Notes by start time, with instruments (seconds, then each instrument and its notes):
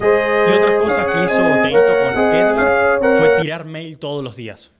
0.00 tuba G#3, trombone G#4, horn C5, trumpet D#5
0.86 tuba C#4, horn C#5, trumpet F5
1.07 trumpet F#5
1.27 tuba C4, horn D#5, trumpet G#5
1.70 tuba A#3, trombone A#4, horn C#5, trumpet F#5
2.14 tuba C4, trombone G#4, horn D#5
2.56 tuba C#4, horn C#5, trumpet F5
2.99 tuba C4, trombone A#4, trumpet F#5
3.20 tuba A#3